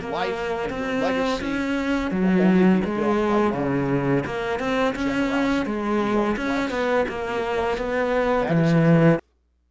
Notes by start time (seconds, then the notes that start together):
0.00 A#3
0.69 C4
1.40 C#4
2.10 F#3
2.85 G#3
3.53 C#3
4.25 A#3
4.59 C4
4.95 C#4
5.65 G#3
6.36 C#4
6.70 B3
7.08 A#3
7.77 B3
8.48 E3